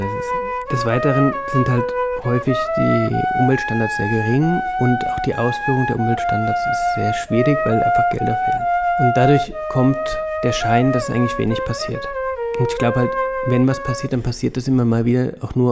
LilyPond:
\new Staff \with { instrumentName = "flute" } { \time 4/4 \tempo 4 = 136 b'4. cis''8 dis''4 cis''4 | b'4 cis''8 dis''8 e''4 fis''4 | gis''2 fis''2 | gis''4. fis''8 f''2~ |
f''8 dis''4 f''4 fis''4 f''8~ | f''4. dis''2~ dis''8 | f''8 dis''8 cis''4 c''8 cis''16 dis''16 cis''8 c''8 | ais'4 c''2 cis''4 | }